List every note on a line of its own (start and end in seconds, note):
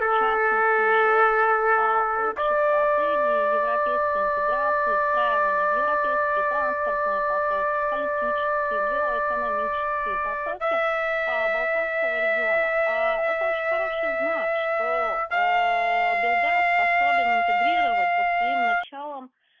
0.00 2.35 A4
2.36 10.59 D5
10.59 15.30 E5
15.30 18.83 F5